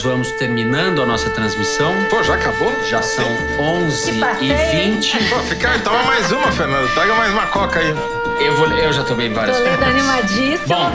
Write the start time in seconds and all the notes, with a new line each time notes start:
0.02 A4
5.88 A#4
6.20 C5
6.55 D5
7.60 C5
7.94 A#4
9.29 D5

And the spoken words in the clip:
vamos terminando a nossa transmissão. Pô, já acabou? Já são 11 e 20 Pô, fica aí, toma mais uma, Fernando. Pega mais uma coca aí. Eu, vou, eu já tomei várias. Toledo animadíssimo, Bom,